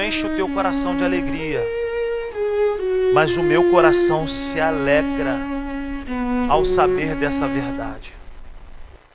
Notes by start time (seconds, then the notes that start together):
0.00 D#4
0.44 C#4
1.38 A#4
2.32 G#4
2.79 F#4
3.25 F4
4.18 C#4
6.07 B3
6.53 F#3
7.01 C#4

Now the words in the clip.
enche o teu coração de alegria, mas o meu coração se alegra ao saber dessa verdade.